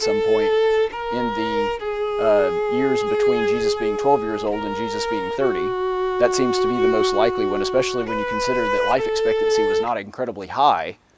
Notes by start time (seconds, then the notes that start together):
0.00 A4
0.91 A#4
1.79 G#4
4.52 A#4
5.39 F#4
8.06 B4
8.97 A4